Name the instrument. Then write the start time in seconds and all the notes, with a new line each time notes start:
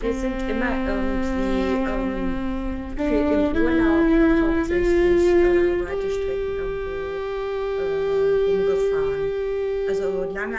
viola
0.02 C4
2.97 D4
3.54 E4
4.68 F4
5.88 G4